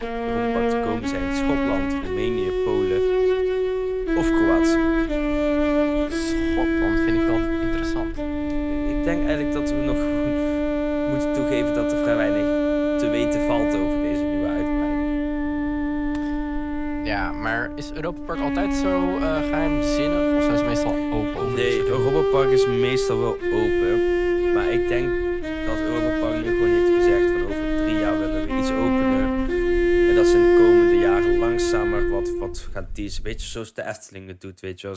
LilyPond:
\new Staff \with { instrumentName = "viola" } { \time 4/4 \tempo 4 = 59 ais4 cis'4 fis'2 | e'4 d'4 e'2 | d'1~ | d'1~ |
d'2 cis'4 d'4~ | d'4 g'2 f'4~ | f'4 dis'4 f'4 dis'4 | c'4 f'2. | }